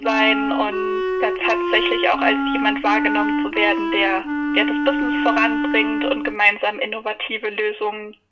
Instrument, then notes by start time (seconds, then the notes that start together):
clarinet
0.00 C#4
0.68 F#4
1.40 F4
2.11 C#4
2.81 D4
3.50 E4
4.23 D4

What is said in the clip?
sein und da tatsächlich auch als jemand wahrgenommen zu werden, der, der das Business voranbringt und gemeinsam innovative Lösungen